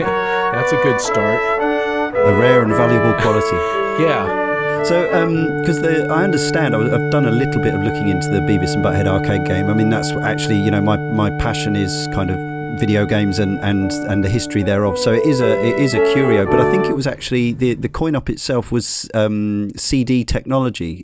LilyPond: <<
  \new Staff \with { instrumentName = "trumpet" } { \time 4/4 \tempo 4 = 113 cis''4 d''4 e''4 fis''4 | e''4 d''4 cis''2 | d''4 e''4 fis''2~ | fis''1~ |
fis''1~ | fis''1~ | fis''1~ | fis''4 e''2 d''4 | }
  \new Staff \with { instrumentName = "horn" } { \time 4/4 ais'4 b'4 a'2 | b'4 gis'4 a'2~ | a'1~ | a'1~ |
a'1~ | a'1~ | a'1 | b'2 a'8 g'8 fis'4 | }
  \new Staff \with { instrumentName = "trombone" } { \time 4/4 fis'2 e'4 d'4 | b4 e'2. | d'4. cis'8 d'2~ | d'1~ |
d'1~ | d'1~ | d'1~ | d'2 cis'4 a4 | }
  \new Staff \with { instrumentName = "tuba" } { \time 4/4 fis4 b4 cis'4 d'4 | gis4 e4 a4 g4 | fis8 d8 a4 d2~ | d1~ |
d1~ | d1~ | d2 d'4. cis'8 | b8 a8 g4 a4 d4 | }
>>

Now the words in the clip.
that's a good start. A rare and valuable quality. yeah, so, because um, I understand, I have done a little bit of looking into the Beavis and Butthead arcade game. I mean, that's actually, you know, my, my passion is kind of video games and, and, and the history thereof. So it is a it is a curio. But I think it was actually the the coin op itself was um, CD technology.